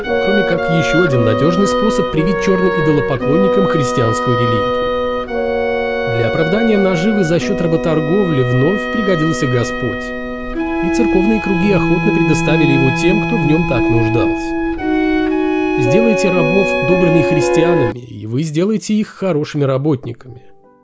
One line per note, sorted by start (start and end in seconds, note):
0.00 1.10 A#3
0.00 10.53 F#4
0.00 0.55 F#5
0.06 1.61 C#5
0.57 1.10 F5
1.10 2.13 B3
1.10 2.16 D#5
1.61 2.12 B4
2.12 3.18 F#3
2.12 3.17 A#4
2.12 3.20 C#5
3.19 5.27 B3
3.19 5.31 B4
3.19 5.27 D#5
5.27 7.37 A#3
5.27 7.42 C#5
5.27 7.37 F#5
7.39 10.55 B3
7.39 15.83 B4
7.39 10.56 D#5
10.54 14.75 E4
10.54 11.60 E4
10.54 14.77 G#5
11.62 13.71 E3
13.71 14.77 E4
14.77 15.82 D#4
14.77 16.88 F#4
14.77 15.30 F#5
15.30 17.92 G#5
15.82 16.35 C#4
15.82 17.39 C#5
16.35 16.87 B3
16.88 17.92 C#4
16.88 17.92 F4
17.39 17.91 B4